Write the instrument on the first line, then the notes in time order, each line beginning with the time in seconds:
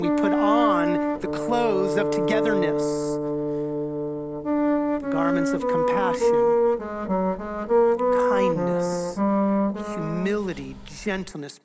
bassoon
0.00 D4
1.21 D3
4.43 D4
5.00 C#4
5.59 B3
6.19 A#3
6.78 G#3
7.07 F#3
7.37 G#3
7.67 A#3
7.96 B3
8.54 F3
9.15 G3
9.72 G#3